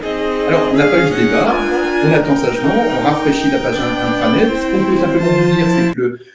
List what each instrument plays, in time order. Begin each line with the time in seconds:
0.00 cello C4, viola D#4, violin G#4 D#5
0.74 viola C#4, cello C#4, violin F5
1.10 viola D#4, violin F#5
1.48 cello D4, viola F4, violin A#4 G#5
2.22 viola D#4, cello D#4, violin G5
3.70 cello B3, viola D4, violin D5
4.46 cello C4, viola E4, violin C5
5.18 cello F3, viola F4, violin A5
5.58 viola E4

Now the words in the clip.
alors, on n'a pas eu ce débat, on attend sagement, on rafraîchit la page intranet. Ce qu'on peut simplement vous dire, c'est que